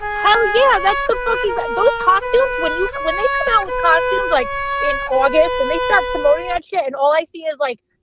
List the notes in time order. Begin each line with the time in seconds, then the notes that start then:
0.00 G#4
0.73 C#5
1.11 B4
1.46 A#4
2.21 B4
2.92 C#5
3.67 B4
4.37 C#5
5.10 B4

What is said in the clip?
Hell yeah, that's the fucking those costumes when you when they come out with costumes like in August and they start promoting that shit and all I see is like